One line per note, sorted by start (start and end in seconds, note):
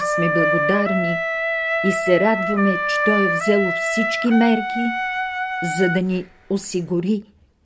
0.00 0.85 D5
0.85 2.56 E5
2.56 3.40 D5
3.40 4.25 E5
4.30 6.01 F#5